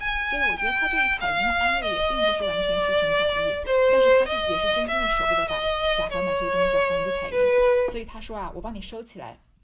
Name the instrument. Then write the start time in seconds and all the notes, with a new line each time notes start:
violin
0.00 G#5
0.57 G5
1.20 F5
1.81 D#5
2.41 D5
3.66 C5
4.26 D#5
4.87 E5
5.48 D#5
6.10 C#5
7.31 B4